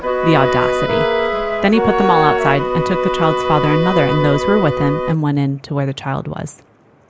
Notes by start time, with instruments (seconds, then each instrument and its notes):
0.00 bassoon B3, clarinet F#4, oboe B4, flute D#5
0.85 bassoon A#3, clarinet G#4, flute E5
1.32 bassoon G#3
1.69 bassoon A#3, clarinet F#4, oboe C#5
1.75 flute F#5
2.38 flute E5
2.56 bassoon B3, oboe B4, flute D#5